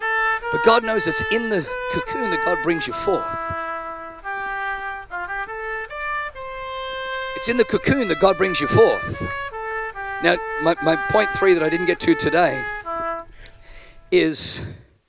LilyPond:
\new Staff \with { instrumentName = "oboe" } { \time 4/4 \tempo 4 = 145 a'4 ais'4 a'2 | b'4 a'4. gis'8 e'4~ | e'2~ e'16 g'4.~ g'16~ | g'16 f'8 g'8 a'4 d''4 c''8.~ |
c''2. e''4 | d''2 cis''4 a'4 | g'4 a'4 g'2 | gis'4 a'4 gis'4 e'4 | }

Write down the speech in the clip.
But God knows it's in the cocoon that God brings you forth. It's in the cocoon that God brings you forth. Now, my, my point three that I didn't get to today is